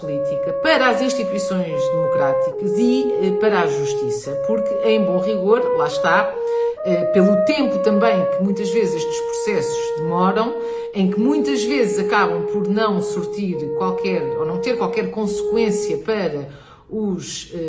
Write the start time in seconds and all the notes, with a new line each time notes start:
0.00 C#5
1.69 C5
2.52 G#4
4.24 C#5
5.47 B4
5.89 C#5
6.32 A#4
6.76 D#5
7.59 C#5
8.45 A#4
11.01 G#4
13.51 A#4
15.18 G#4